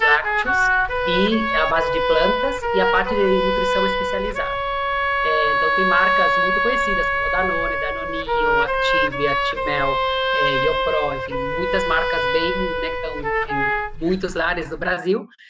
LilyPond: \new Staff \with { instrumentName = "oboe" } { \time 4/4 \tempo 4 = 138 a'8 gis'8 fis'4 b'4 cis''4 | b'2 ais'4 b'4~ | b'2 cis''2~ | cis''1~ |
cis''2. ais'4 | c''4 cis''4 c''2~ | c''2 b'2~ | b'2~ b'8 a'8 gis'4 | }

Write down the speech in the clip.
lácteos e a base de plantas e a parte de nutrição especializada. É, então, tem marcas muito conhecidas, como Danone, Danoninho, Active, Actimel, é, Iopro, enfim, muitas marcas bem, né, que estão em muitos lares do Brasil,